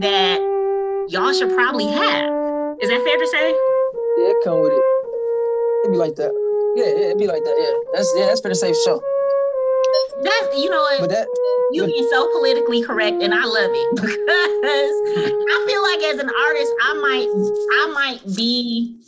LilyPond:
\new Staff \with { instrumentName = "horn" } { \time 4/4 \tempo 4 = 107 g'2 fis'4 d'4~ | d'4 b'4 c''4 ais'4 | c''4 ais'2 gis'4~ | gis'4 ais'4 c''4 ais'4 |
cis''4 c''4 cis''2 | b'4 ais'2 f'4 | ais'4 gis'2.~ | gis'4 ais'4 gis'2 | }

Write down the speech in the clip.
that y'all should probably have. Is that fair to say? yeah come with it it'd be like that yeah yeah it'd be like that yeah that's yeah that's pretty safe show That's you know but that you but- being so politically correct and I love it because I feel like as an artist I might I might be